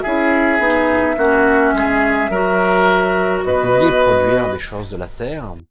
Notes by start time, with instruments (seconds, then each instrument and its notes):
0.00 bassoon C#4, clarinet E4, oboe G#4, flute E5
0.59 bassoon B3, clarinet D#4
1.17 bassoon A#3, clarinet C#4, oboe F#4
1.73 bassoon G#3, oboe G#4
2.29 bassoon F#3, clarinet F#4, oboe A#4
3.43 bassoon B3, oboe B4, flute D#5